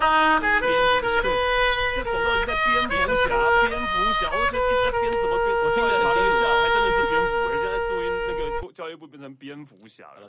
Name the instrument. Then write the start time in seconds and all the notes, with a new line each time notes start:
oboe
0.00 D#4
0.42 G#4
0.61 B4
1.02 A#4
1.22 B4
2.05 A#4
2.47 D#5
2.89 C#5
3.07 B4
3.29 A#4
3.69 D#5
4.31 C#5
4.52 B4
4.92 A#4